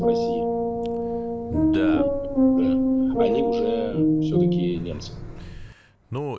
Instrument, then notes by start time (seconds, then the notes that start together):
tuba
0.00 A#3
1.53 D#4
1.95 C#4
2.34 C4
3.14 A#3
3.93 D#3
4.32 F3